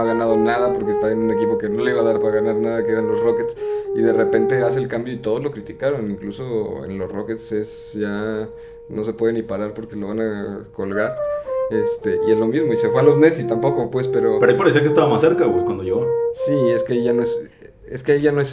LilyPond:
\new Staff \with { instrumentName = "horn" } { \time 4/4 \tempo 4 = 110 ais'8 gis'8 g'8 gis'8 ais'4 gis'4~ | gis'4 ais'4. gis'8 g'4~ | g'4 ais'2.~ | ais'1~ |
ais'1 | dis''8 d''8 c''8 ais'8 a'4 ais'4~ | ais'8 f'4 g'4. a'4 | f'4 ais'4 c''4 ais'4 | }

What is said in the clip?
ha ganado nada porque está en un equipo que no le iba a dar para ganar nada, que eran los Rockets, y de repente hace el cambio y todos lo criticaron. Incluso en los Rockets es ya no se puede ni parar porque lo van a colgar. Este, y es lo mismo, y se fue a los Nets y tampoco, pues, pero... Pero ahí parecía que estaba más cerca, güey, cuando llegó. Sí, es que ya no es, es que ella no es